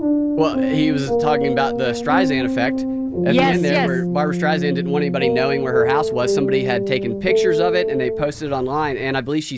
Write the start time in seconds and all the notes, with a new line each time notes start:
0.00 D4
0.53 C4
1.07 A#3
2.08 C4
3.15 F3
5.18 A#3
5.69 A3
6.21 G3
7.26 A3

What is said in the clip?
Well, he was talking about the Streisand effect at Yes, the end there, yes. where Barbara Streisand didn't want anybody knowing where her house was. Somebody had taken pictures of it and they posted it online, and I believe she